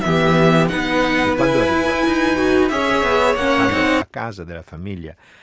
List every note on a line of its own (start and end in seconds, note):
0.00 0.71 E3
0.00 0.69 B3
0.00 0.71 G4
0.00 0.67 E5
0.68 1.38 B3
0.68 1.36 D#4
0.68 2.71 B4
0.68 1.34 F#5
1.37 2.36 E4
1.37 2.04 E4
1.37 2.68 G#5
2.05 2.71 D#4
2.36 2.69 F#4
2.68 3.02 C#4
2.68 3.36 G#4
2.68 4.02 C#5
2.68 3.35 E5
3.02 3.35 B3
3.35 3.68 A#3
3.35 3.69 C#4
3.35 4.02 F#5
3.69 4.02 C4
3.69 4.02 D#4